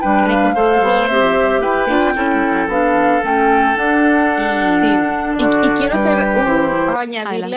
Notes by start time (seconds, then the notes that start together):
0.00 G3 D4 B4 G5
0.29 F5
0.54 A3 A4 C5
0.82 B3
1.07 C4 G4 E5
1.60 E4 B4 G5
1.88 D4 F4
2.15 C#4 E4 A4
2.67 B3 D4 F5
3.22 A3 C#4 G5
3.74 D4 F#5
5.33 D3 F#4 D5
5.89 G3 G4 B4
6.45 E3 E4 C5